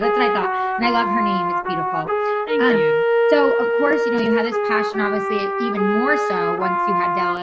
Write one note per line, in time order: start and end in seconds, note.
0.01 0.41 G#4
0.41 0.82 F#4
0.82 1.64 F4
1.64 2.05 F#4
2.07 2.47 G#4
2.47 4.51 A#4
4.51 4.92 G#4
4.93 5.75 G4
5.76 6.58 G#4
6.60 7.37 F4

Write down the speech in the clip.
that's what I thought. And I love her name. It's beautiful. thank Um, you So, of course, you know, you had this passion, obviously, even more so once you had Della,